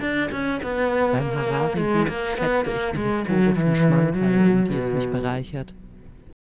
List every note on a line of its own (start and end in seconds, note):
0.00 0.29 D4
0.31 0.60 C#4
0.63 1.18 B3
1.18 1.77 A#3
1.77 2.06 G#3
2.08 2.37 A#3
2.37 2.64 B3
2.64 2.94 A#3
2.96 3.25 G#3
3.27 3.55 F#3
3.55 4.13 E3
4.13 4.69 F#3
4.69 5.28 B2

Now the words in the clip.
Beim Harari-Buch schätze ich die historischen Schmankerl, um die es mich bereichert,